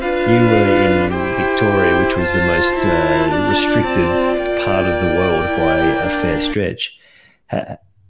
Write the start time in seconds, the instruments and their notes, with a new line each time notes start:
0.00 cello D4, viola F4, violin B4 F5
1.08 cello E4, viola G4, violin C5 G5
2.16 viola F4, cello F4, violin A5
2.75 cello E4
3.29 cello D4, violin D5
3.83 cello C4
4.36 cello A#3, violin G5
5.47 viola E4
6.02 viola D4